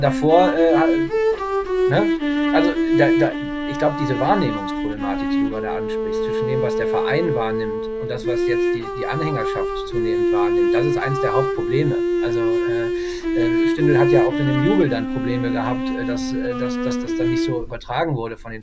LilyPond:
\new Staff \with { instrumentName = "viola" } { \time 4/4 \tempo 4 = 109 c'8 d'8 e'4 a'8 g'8 fis'8 e'8 | d'4 e'4 d'2~ | d'4 cis'4 a2~ | a2. f'4 |
g'2 f'2 | g'4 f'2. | e'4 f'4 d'4 c'4~ | c'2 b4 e'4 | }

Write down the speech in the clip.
davor, äh, ne? also da, da, ich glaube, diese Wahrnehmungsproblematik, die du gerade ansprichst, zwischen dem, was der Verein wahrnimmt und das, was jetzt die, die Anhängerschaft zunehmend wahrnimmt, das ist eins der Hauptprobleme. Also äh, äh, Stindl hat ja auch in dem Jubel dann Probleme gehabt, äh, dass, äh, dass, dass das dann nicht so übertragen wurde von den